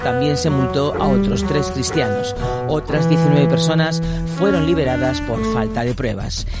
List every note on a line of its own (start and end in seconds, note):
0.00 0.47 B3
0.47 0.95 F#3
0.99 1.42 G3
1.42 1.91 F#3
1.94 2.40 B3
2.40 2.88 B2
2.93 4.35 E3
4.35 4.84 C#4
4.86 5.33 D4
5.33 5.79 A3